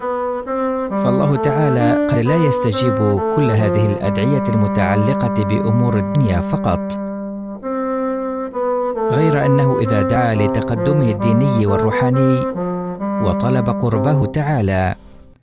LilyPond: \new Staff \with { instrumentName = "bassoon" } { \time 4/4 \tempo 4 = 134 b4 c'4 g4 a4 | d'4 b4 c'4 a4 | f4 g2.~ | g1~ |
g4 c'2 b4 | a4 b4 c'4 c4 | f4 g4 a8 b8 c'4 | f4 g2 c4 | }